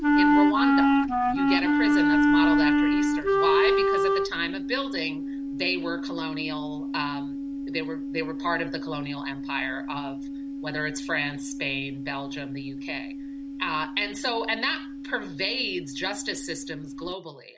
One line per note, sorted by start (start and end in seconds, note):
0.00 0.52 D4
0.52 1.06 C#4
1.07 1.33 B3
1.33 1.60 C#4
1.62 3.23 D4
3.23 4.29 G4
4.29 17.12 C#4